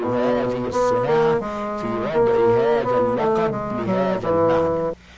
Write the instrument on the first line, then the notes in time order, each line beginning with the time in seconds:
bassoon
0.00 B2
0.72 B3
1.07 A#3
1.40 G#3
2.13 A#3
2.83 B3
3.17 A3
3.50 G#3
3.85 F#3
4.22 E3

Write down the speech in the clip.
هذه الصناعة في وضع هذا اللقب لهذا المعنى